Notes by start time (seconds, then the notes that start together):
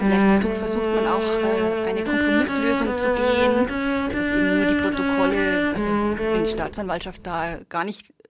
0.00 G3
0.42 A3
2.05 D4
2.47 C#4
2.85 B3
3.69 C#4
4.13 D4
4.92 C#4
5.34 D4
5.75 G#3
6.17 A3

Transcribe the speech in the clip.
Vielleicht such, versucht man auch äh, eine Kompromisslösung zu gehen, dass eben nur die Protokolle, also wenn die Staatsanwaltschaft da gar nicht